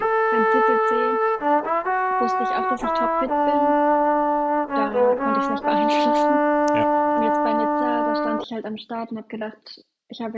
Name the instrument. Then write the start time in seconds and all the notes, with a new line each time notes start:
trombone
0.00 A4
1.40 D4
1.64 E4
1.85 F#4
2.83 E4
3.27 D4
4.68 C#4
4.93 B3
5.16 C#4
5.62 D4